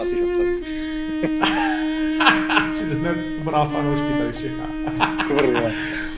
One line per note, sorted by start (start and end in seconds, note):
0.00 0.61 F4
0.61 3.69 D#4
3.69 4.31 D4
4.34 6.16 D#4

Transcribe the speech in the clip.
asi šachtaru. si hned bral fanoušky tady v Čechách. Kurva.